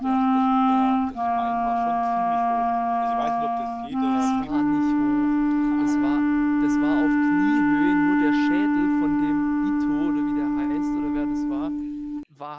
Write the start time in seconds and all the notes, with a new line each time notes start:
0.00 C4
1.14 A#3
3.89 C4
4.46 D4